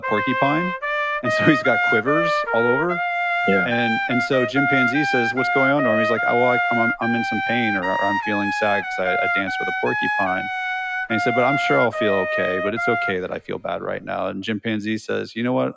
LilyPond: \new Staff \with { instrumentName = "trumpet" } { \time 4/4 \tempo 4 = 146 c''2 d''4 dis''4 | f''4 d''4 ais'4 f''4~ | f''4 g''4 f''8 dis''8 f''4 | g''4 f''4 dis''4 f''4~ |
f''4 g''2 ais''4 | gis''4. fis''8 f''4 fis''4 | gis''4 fis''2 f''4~ | f''4 dis''2 f''4 | }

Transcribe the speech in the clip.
porcupine, and so he's got quivers all over. Yeah. And and so chimpanzee says, "What's going on, Norm?" He's like, "Oh, well, I'm I'm in some pain, or, or I'm feeling sad because I, I danced with a porcupine." And he said, "But I'm sure I'll feel okay. But it's okay that I feel bad right now." And chimpanzee says, "You know what?